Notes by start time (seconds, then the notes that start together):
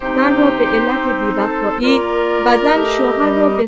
0.00 C3 D#4 G4 C5
0.91 C4
1.37 A4
1.80 A#3 F4 A#4 D5
2.71 A3 G4 D#5
3.21 G3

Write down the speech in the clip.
زن را به علت بیوفایی و زن شوهر را به